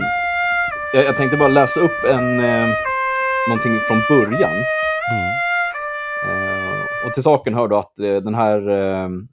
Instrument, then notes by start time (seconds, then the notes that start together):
trumpet
0.00 F5
0.71 D5
2.15 D#5
2.85 C5
3.55 D5
4.31 D#5
5.01 F5
5.73 D5